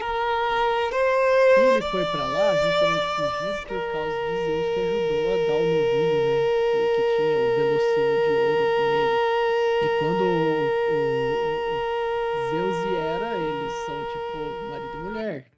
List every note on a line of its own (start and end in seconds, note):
0.00 0.91 A#4
0.91 1.80 C5
1.80 3.65 D5
3.68 15.21 A#4